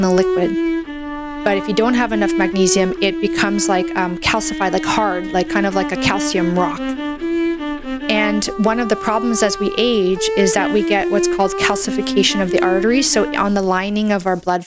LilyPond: \new Staff \with { instrumentName = "viola" } { \time 4/4 \tempo 4 = 142 fis'4 e'4 d'2~ | d'4 e'4 fis'4 e'4~ | e'2 dis'2~ | dis'4 e'8 d'8 c'8 d'8 e'8 d'8 |
c'8 d'8 e'4 d'8 c'8 d'4 | g'1 | a'4 d'8 e'8 f'4 g'4 | c'4 d'8 f'4 dis'8 d'4 | }